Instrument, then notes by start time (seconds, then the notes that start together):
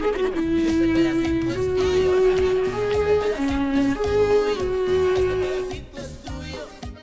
viola
0.00 G#4
0.16 F#4
0.33 E4
1.54 F#4
2.72 G#4
3.35 C#4
3.95 G#4
4.55 F#4